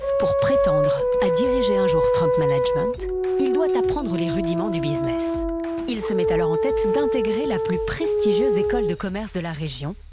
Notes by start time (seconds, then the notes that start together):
0.00 C#5
0.97 B4
2.98 F#4
3.99 E4
5.99 A4
7.98 G#4